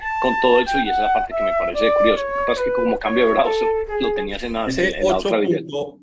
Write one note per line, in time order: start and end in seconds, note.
0.00 0.64 A5
0.65 0.84 G5
0.84 1.27 F#5
1.30 1.73 E5
1.73 2.15 D5
2.15 2.56 C#5
2.56 2.99 B4
3.02 3.44 C#5
3.44 3.87 A4
3.88 4.31 G#4